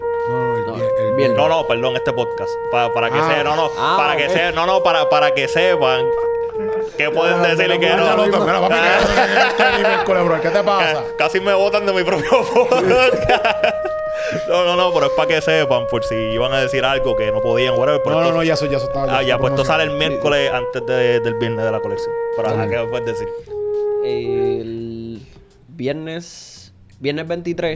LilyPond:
\new Staff \with { instrumentName = "horn" } { \time 4/4 \tempo 4 = 78 ais'4 c''4 ais'2~ | ais'2 c''4 ais'4~ | ais'8 a'8 ais'2.~ | ais'1~ |
ais'4 dis''2 c''4 | cis''2 c''2 | cis''2~ cis''8 b'8 ais'4~ | ais'2~ ais'8 gis'4 g'8 | }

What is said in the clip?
No, no, el, No, vie- el viernes. No, no, perdón, este podcast. Pa- para que Ah. sepan, no, no, Ah, para que ok. sepan, no, no, para, para que sepan qué pueden no, decir y pero qué no, Mira, papi, que este miércoles, bro, ¿qué te pasa? Ca- Casi me botan de mi propio podcast. No, no, no, pero es para que sepan, por si iban a decir algo que no podían, whatever. pero No, no, no, ya eso, ya eso estaba. Ah, ya, pues esto sale el miércoles antes de- del viernes de la colección. Pero ajá, Dale. ¿qué me puedes decir? El viernes, viernes 23.